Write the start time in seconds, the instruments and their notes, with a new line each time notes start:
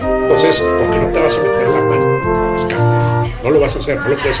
0.00 tuba C4, trombone D#4, horn G4, trumpet D#5
0.27 tuba A#3, trombone D4
0.56 tuba A3, trombone C4, horn F4
0.82 tuba F3, trombone A3
1.09 tuba A#3, trombone A#3, trumpet D5
1.39 tuba G3, horn G4
1.66 tuba D#3, trumpet C5
1.94 tuba C3
2.20 tuba F3, trombone A3, horn F4
2.72 tuba A#2, trombone D4, trumpet A#4